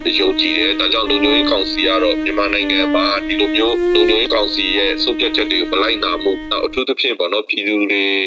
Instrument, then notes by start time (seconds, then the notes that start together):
viola
0.00 D#4
1.05 D4
1.57 D#4
2.59 D4
3.15 D#4
3.66 F4
4.19 D#4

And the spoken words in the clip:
ယုံကြည်တယ်ဒါကြောင့်လုံခြုံရေးကောင်စီကတော့မြန်မာနိုင်ငံမှာဒီလိုမျိုးလုံခြုံရေးကောင်စီရဲ့ဆုံးဖြတ်ချက်တွေကိုမလိုက်နာမှုအထူးသဖြင့်ပေါ့နော်ပြည်သူတွေ